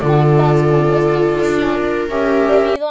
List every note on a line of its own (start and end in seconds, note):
0.00 1.40 D3
0.00 2.09 F4
0.00 1.74 A4
0.00 2.07 D5
1.40 2.08 D4
1.74 2.76 A#4
2.08 2.76 C#4
2.08 2.76 G4
2.08 2.76 E5